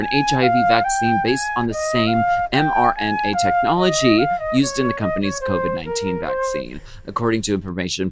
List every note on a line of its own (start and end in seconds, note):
0.00 0.41 G#5
0.41 0.83 F5
0.84 1.25 G5
1.25 1.66 G#5
1.70 2.06 D#5
2.06 2.48 F5
2.53 2.95 G5
2.95 3.33 G#5
3.33 3.75 F5
3.77 4.18 D#5
4.18 4.38 F5
4.38 4.59 D#5
4.61 5.00 C#5
5.00 5.21 D#5
5.21 5.40 C#5
5.40 5.82 C5
5.85 6.25 A#4
6.25 6.67 C5